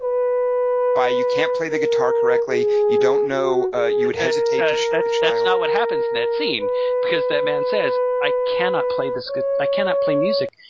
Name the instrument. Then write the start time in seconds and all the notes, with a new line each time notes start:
horn
0.00 B4
1.67 A#4
2.47 G#4
3.31 F#4
3.72 G#4
4.13 A#4
6.58 B4
9.26 C#5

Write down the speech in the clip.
By you can't play the guitar correctly, you don't know, uh, you would hesitate Uh, to shoot that's, that's not what happens in that scene because that man says, "I cannot play this. gu- I cannot play music